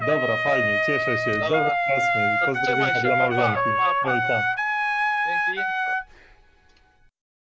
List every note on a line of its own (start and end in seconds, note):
0.00 1.51 D#5
1.52 2.53 F5
2.53 3.03 F#5
3.03 3.29 F5
3.30 3.55 F#5
3.55 4.05 C#5
4.06 4.56 F#5
4.56 5.55 G#5
5.55 6.06 F#5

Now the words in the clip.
Dobra, fajnie, cieszę się. Dobra, Dobry czas miej. Pozdrowienia dla małżonki. Pa, pa, pa. tam. Dzięki.